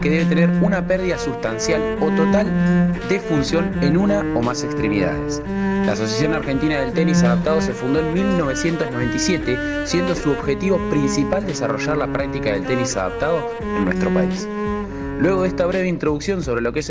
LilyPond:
\new Staff \with { instrumentName = "cello" } { \time 4/4 \tempo 4 = 121 f2 ais4 a4 | g4 f4 ais8 a8 g8 f8 | dis4 d2 g4 | a4 ais4 f4 g8 ais8~ |
ais8 c'8 d'8 ais8 dis'4 d'4 | c'8 ais8 gis2 cis4~ | cis4. c'8 ais4. gis8 | fis4 gis4 cis2 | }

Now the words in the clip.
que debe tener una pérdida sustancial o total de función en una o más extremidades. La Asociación Argentina del Tenis Adaptado se fundó en 1997, siendo su objetivo principal desarrollar la práctica del tenis adaptado en nuestro país. Luego de esta breve introducción sobre lo que es